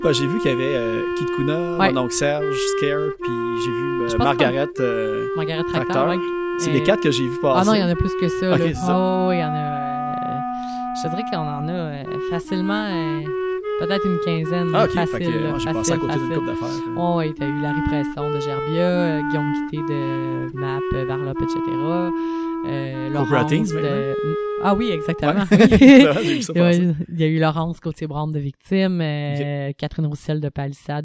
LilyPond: \new Staff \with { instrumentName = "clarinet" } { \time 4/4 \tempo 4 = 76 f'2. g'4 | f'2 g'4 f'4~ | f'2 fis'4 b4~ | b2.~ b16 fis'8 dis'16~ |
dis'16 e'8 fis'8 gis'4 fis'4 e'8.~ | e'2 d'4 a'4 | d'4 e'4 fis'4 e'4~ | e'4 dis'4 gis'2 | }